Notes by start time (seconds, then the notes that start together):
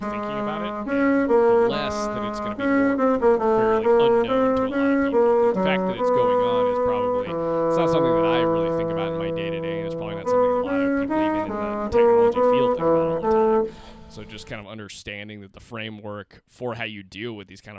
0.00 G#3
0.85 C#4
1.28 A#3
1.69 G#3
2.57 C#4
2.97 C4
3.21 A#3
3.38 A3
3.83 A#3
4.27 C4
4.69 C#4
5.11 A#3
5.53 F#3
5.96 B3
7.25 E3
10.23 B3
10.64 C#4
11.08 D#4
11.47 G#3
11.91 A#3
12.32 B3
12.78 E3
13.21 A3